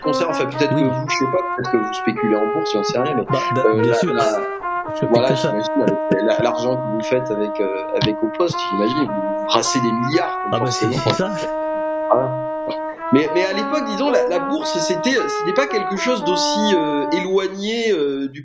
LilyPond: \new Staff \with { instrumentName = "trombone" } { \time 4/4 \tempo 4 = 111 c'8 cis'8 dis'4 f'4 fis'4 | gis'4. fis'8 f'4 ais'8 gis'8 | g'8 f'8 dis'2.~ | dis'2.~ dis'8. f'16~ |
f'8. dis'4 f'4 fis'4~ fis'16~ | fis'16 e'8 dis'2.~ dis'16 | e'8 dis'8 cis'4 b8 cis'8 dis'4 | gis'4 fis'8 e'8 d'2 | }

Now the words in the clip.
concerné, enfin peut-être que vous, je sais pas, peut-être que vous spéculez en bourse, j'en sais rien, mais bah, euh, bien sûr. voilà, j'imagine l'argent que vous faites avec, avec au poste, j'imagine, vous brassez des milliards. Ah bah c'est ça. Mais, mais à l'époque, disons, la, la bourse, c'était, c'était pas quelque chose d'aussi éloigné du